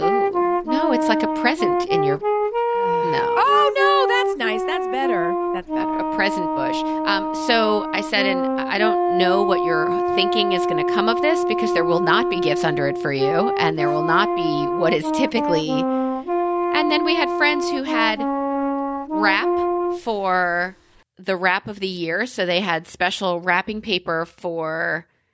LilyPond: \new Staff \with { instrumentName = "saxophone" } { \time 4/4 \tempo 4 = 96 g'8 f'8 dis'4. f'8 g'8 gis'8 | ais'4. gis'8 g'4 fis'4 | f'4 dis'2.~ | dis'4 c'4 f'2~ |
f'1~ | f'4 g'4 f'2 | dis'8 d'8 c'4 f'2~ | f'8 dis'8 cis'4. dis'8 f'4 | }